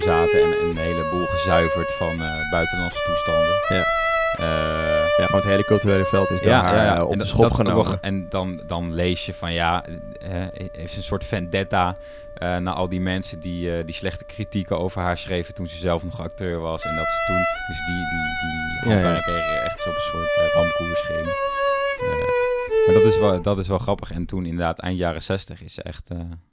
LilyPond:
\new Staff \with { instrumentName = "violin" } { \time 4/4 \tempo 4 = 82 gis'4 cis''2 fis''4 | d''4 e''4 d''2 | cis''4 d''2.~ | d''1~ |
d''1~ | d''2. e''4 | fis''2 e''4 d''4~ | d''4 cis''4 b'4 a'4 | }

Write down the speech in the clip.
zaten en een heleboel gezuiverd van buitenlandse toestanden. Ja. Eh, ja, gewoon het hele culturele veld is daar eh, op En de schop dat genomen. En dan, dan lees je van ja, eh, heeft ze een soort vendetta eh, naar al die mensen die, die slechte kritieken over haar schreven toen ze zelf nog acteur was. En dat ze toen, toen ze die, die, die Ja, handwerker echt op een soort ramkoers ging. Maar dat is, wel, dat is wel grappig. En toen inderdaad eind jaren zestig is ze echt